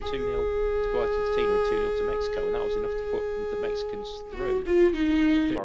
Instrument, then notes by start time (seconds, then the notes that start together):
viola
0.01 G#4
4.32 F#4
4.66 F4
4.93 D#4